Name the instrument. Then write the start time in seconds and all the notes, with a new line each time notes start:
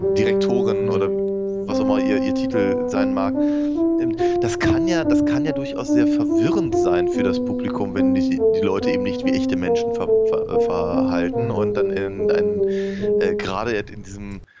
tuba
0.00 G3
1.68 C4
2.51 B3
2.93 C4
3.34 D4
3.75 E4
4.18 F4
4.61 E4
5.03 D4
5.45 C#4
5.86 D4
6.28 E4
6.72 F4
7.13 B3
7.96 C4
8.37 A3
8.80 B3
9.22 C4
9.65 A#3
10.05 A3
10.51 A#3
10.91 C4
11.32 A#3
11.53 G#3
11.74 G3
12.17 G#3
12.56 G3
13.01 G#3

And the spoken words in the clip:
Direktorin Mhm. oder was auch immer ihr, ihr Titel sein mag, das kann ja, das kann ja durchaus sehr verwirrend sein für das Publikum, wenn die, die Leute eben nicht wie echte Menschen ver, ver, äh, verhalten Mhm. und dann in einen, äh, gerade in diesem,